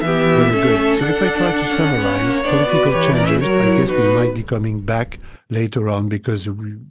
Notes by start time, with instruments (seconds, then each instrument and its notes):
0.00 cello E3, viola B3, violin G4 E5
0.51 cello A3, viola C#4, violin A4
0.98 viola D4, cello D4, violin F#5
1.70 cello C#4
1.94 cello B3, viola C#4, violin C#5
2.21 cello A#3
2.43 cello B3, viola D4, violin D5
2.66 viola F#4, violin B4
2.90 cello E3, viola G4, violin C#5
3.15 viola C#4, violin A#4 D5
3.25 violin G#4 E5
3.40 cello F#3, viola F#4, violin A#4 C#5
3.62 viola E4
3.85 cello B2, viola D#4, violin F#4 B4